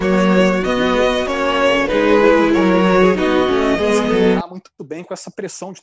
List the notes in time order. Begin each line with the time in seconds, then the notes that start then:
0.00 F#3 A#3 F#4 C#5
0.64 B3 D#5
1.25 A#3 C#4 C#5
1.87 G#3 D#4 G#4 B4
2.20 E4
2.53 F#3 A#4 C#5
2.86 F#4
3.01 G#4
3.13 B3 D#4 F#4 D#5
3.46 A3 C#4
3.77 G#3 B3 G#4
4.08 F#3 A4